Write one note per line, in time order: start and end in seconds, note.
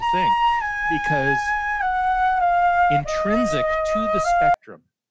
0.00 0.60 A#5
0.60 1.81 G#5
1.81 2.40 F#5
2.40 3.01 F5
3.04 4.24 D#5
4.24 4.54 F5